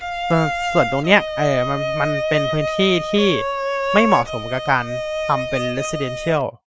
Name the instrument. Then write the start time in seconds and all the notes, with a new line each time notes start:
violin
0.00 F5
1.03 D#5
3.18 C#5
4.25 D#5